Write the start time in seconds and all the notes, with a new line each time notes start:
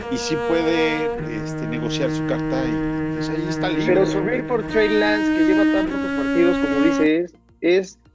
0.00 A#3
1.19 D#3
4.68 D#4
5.89 C#4